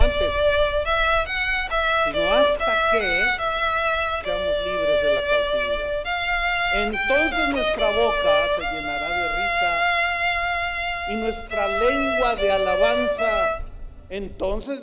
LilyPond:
\new Staff \with { instrumentName = "violin" } { \time 4/4 \tempo 4 = 141 d''2 e''4 fis''4 | e''4 d''4 e''4 fis''4 | e''2 d''2~ | d''2~ d''16 f''4.~ f''16~ |
f''16 g''4 f''8 dis''8 d''4.~ d''16~ | d''16 f''2.~ f''8.~ | f''2. e''4~ | e''4 d''2 e''4 | }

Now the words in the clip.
antes, sino hasta que seamos libres de la cautividad. Entonces nuestra boca se llenará de risa y nuestra lengua de alabanza. Entonces